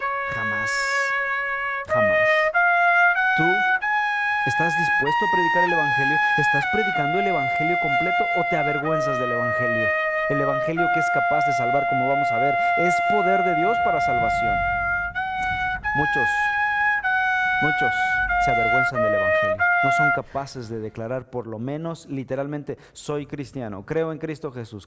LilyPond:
\new Staff \with { instrumentName = "trumpet" } { \time 4/4 \tempo 4 = 95 cis''2. dis''4 | f''4 fis''4 gis''2 | ais''4 gis''4. fis''8 f''4~ | f''2 dis''2~ |
dis''4 f''2.~ | f''1 | fis''4 gis''2 fis''4~ | fis''4 f''4 dis''4 f''4 | }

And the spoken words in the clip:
jamás, jamás. Tú ¿Estás dispuesto a predicar el Evangelio? ¿Estás predicando el Evangelio completo o te avergüenzas del Evangelio? El Evangelio que es capaz de salvar, como vamos a ver, es poder de Dios para salvación. Muchos, muchos se avergüenzan del Evangelio. No son capaces de declarar por lo menos literalmente, soy cristiano, creo en Cristo Jesús,